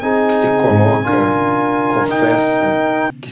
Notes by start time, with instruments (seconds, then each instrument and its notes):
0.00 tuba C4, trombone D#4, horn G#4, trumpet G#5
1.03 tuba D4, trombone F4, horn A#4
2.09 tuba D#4, trombone D#4, trumpet G5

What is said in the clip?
que se coloca, confessa, que